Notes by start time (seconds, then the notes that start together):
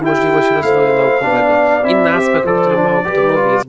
0.00 E4 G4 G5
0.62 A3 C5 F5
1.21 B3 D4 D5
1.82 C4 E4 E5
2.12 G4 C5
2.44 F3 A4 D5
2.74 D4
3.04 G3 G4 B4
3.34 F4